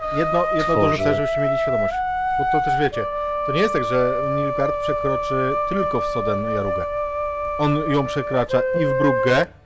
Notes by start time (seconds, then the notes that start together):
0.00 D#5
0.97 E5
1.91 F#5
2.91 D5
8.49 C5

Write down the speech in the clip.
Jedno, jedno Tworzy. dorzucę, żebyście mieli świadomość. Bo to też wiecie, to nie jest tak, że Nilgard przekroczy tylko w Soden Jarugę. On ją przekracza i w Brugge,